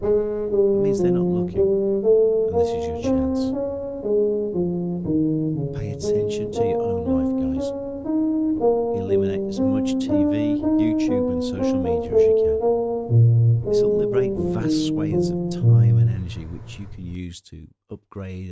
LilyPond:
\new Staff \with { instrumentName = "tuba" } { \time 4/4 \tempo 4 = 119 gis4 g4 f4 g4 | a4 ais4 c'4 cis'4 | gis4 f4 dis4 cis4 | gis4 ais4 c'4 cis'4 |
dis'4 ais4 g4 c'4 | d'4 dis'4 b4 c'8 ais8 | a4 ais4 ais,4 gis4 | g8 f8 dis4 f4 ais,4 | }